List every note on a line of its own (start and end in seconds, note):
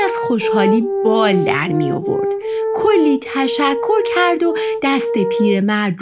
0.00 0.38 A#4
0.40 0.80 A4
0.80 1.60 G4
1.62 2.00 F4
2.00 2.40 G4
2.40 3.20 A4
3.21 4.41 A#4
4.41 4.81 A4
4.83 5.60 A#4